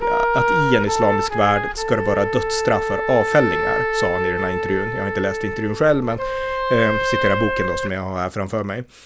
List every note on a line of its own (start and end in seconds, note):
0.00 0.86 A#4
0.86 1.29 A4
1.29 1.73 G#4
1.76 6.17 A4
6.17 7.90 C5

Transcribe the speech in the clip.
att i en islamisk värld ska det vara dödsstraff för avfällingar, sa han i den här intervjun. Jag har inte läst intervjun själv, men eh, citerar boken då som jag har här framför mig.